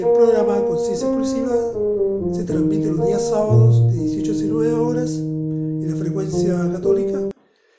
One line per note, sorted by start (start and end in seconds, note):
0.01 1.00 A#3
1.00 1.49 C4
1.49 1.73 A#3
1.73 1.96 G#3
1.96 2.20 G3
2.20 2.45 F3
2.49 2.97 D#3
2.97 3.47 A#3
3.48 3.96 A#2
3.96 6.31 D#3
6.31 6.81 F3
6.83 7.31 G3